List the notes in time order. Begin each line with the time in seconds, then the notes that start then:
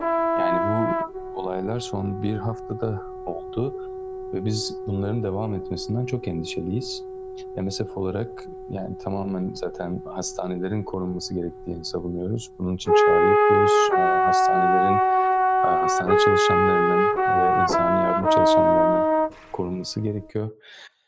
0.00 E4
1.07 F#4
12.87 G#4
13.91 F#4
16.08 G#4
17.16 F#4
17.71 E4
18.23 D#4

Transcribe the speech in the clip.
Yani bu olaylar son bir haftada oldu ve biz bunların devam etmesinden çok endişeliyiz. MSF olarak yani tamamen zaten hastanelerin korunması gerektiğini savunuyoruz. Bunun için çağrı yapıyoruz. Hastanelerin, hastane çalışanlarının ve insani yardım çalışanlarının korunması gerekiyor.